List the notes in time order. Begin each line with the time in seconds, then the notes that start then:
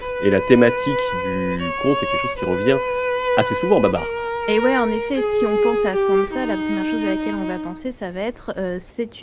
0.00 B4
1.59 C#5
2.35 B4
3.94 A#4
5.15 G#4
5.92 G4
6.31 D#4